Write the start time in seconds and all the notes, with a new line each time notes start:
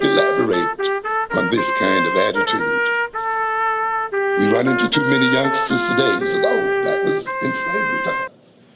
0.00 G4
0.52 A4
0.78 G4
1.03 A4
1.30 A#4
1.56 C5
2.33 A#4
2.46 A4
2.59 A#4
3.13 A4
4.12 G4
4.65 F4
4.92 A#4
5.43 A4
5.69 F4
6.20 G4
7.25 C5